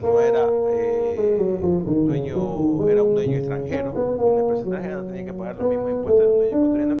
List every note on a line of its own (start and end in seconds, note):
0.02 1.16 A#3
1.16 1.38 G#3
1.38 1.61 F#3
1.62 1.85 F3
1.86 2.07 D#3
2.07 2.30 C#3
2.34 2.55 F#3
2.55 2.78 D#3
2.78 3.24 G#3
3.25 3.70 C#3
3.70 3.94 C#4
3.95 4.18 B3
4.18 4.64 A#3
4.64 5.57 F#3
5.59 6.05 B3
6.07 6.51 A3
6.51 6.98 D4